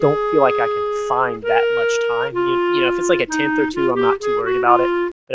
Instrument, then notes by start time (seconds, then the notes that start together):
clarinet
0.00 G#4
1.42 A#4
2.32 F4
3.26 D#4
3.73 F4
3.93 G4
4.20 G#4
4.43 F#4
4.64 F4